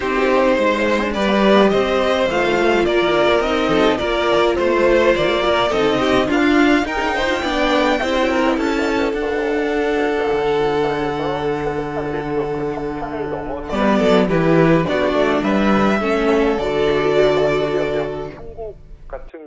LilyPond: <<
  \new Staff \with { instrumentName = "violin" } { \time 4/4 \tempo 4 = 105 c''2 d''4 dis''4 | f''4 d''4 dis''4 d''4 | c''4 d''4 dis''4 f''4 | g''2. a''4 |
fis''1~ | fis''1 | d''4 b'4 d''4 e''4~ | e''4 d''2. | }
  \new Staff \with { instrumentName = "violin" } { \time 4/4 g'4 c''4 b'4 c''4~ | c''4 ais'4. a'8 ais'4 | c''4. ais'8 a'8 g'8 f'4 | ais'8 c''8 d''4 c''8 ais'8 a'4~ |
a'1~ | a'1 | b'8 a'8 g'4 fis'4 b'4 | a'1 | }
  \new Staff \with { instrumentName = "viola" } { \time 4/4 dis'2 g'2 | f'2 dis'4 f'4~ | f'2 dis'4 d'4 | dis'4 d'4 e'2 |
d'1~ | d'1 | b4 e'4 d'2 | cis'4 fis'2. | }
  \new Staff \with { instrumentName = "cello" } { \time 4/4 c'4 gis4 g4 c'4 | a4 ais4 c'4 ais4 | a4 ais4 c'4 d'4 | dis'4 b4 c'4 cis'4 |
d'2 d2~ | d1 | g8 fis8 e4 b8 a8 g4 | a4 d2. | }
>>